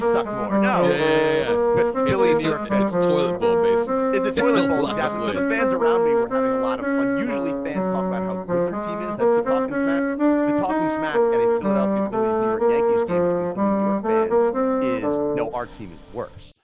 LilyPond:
\new Staff \with { instrumentName = "bassoon" } { \time 4/4 \tempo 4 = 124 ais8 gis8 g8 f8 dis4 ais4 | c'8 ais8 gis8 g8 f4 ais4 | c'4 cis'4 gis4 cis'8 c'8 | ais4 c'4 cis'4 cis4 |
fis4. f8 gis4 ais8 c'8 | cis'4 d'4 dis'4 ais4 | g4 a4 ais4 f4 | g4 a8 ais8 c'4 d4 | }